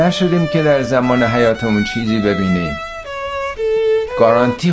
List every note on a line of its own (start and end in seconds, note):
0.00 1.00 D5
1.02 1.53 E5
1.54 2.05 F#5
2.06 3.05 E5
3.05 3.55 C#5
3.56 4.07 A4
4.07 4.58 B4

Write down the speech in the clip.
نشدیم که در زمان حیاتمون چیزی ببینیم. گارانتی